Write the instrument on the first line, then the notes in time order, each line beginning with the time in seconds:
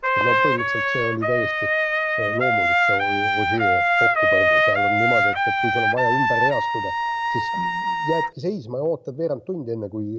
trumpet
0.02 C5
0.57 C#5
1.21 D#5
2.40 F5
2.99 G5
3.59 F5
4.15 D#5
4.75 F5
5.35 G5
5.96 A5
6.51 A#5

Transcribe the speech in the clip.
et no põhimõtteliselt see oli täiesti loomulik, see Ogier kokkupõrge, seal on niimoodi, et, et kui sul on vaja ümber reastuda, siis jäädki seisma ja ootad veerand tundi, enne kui,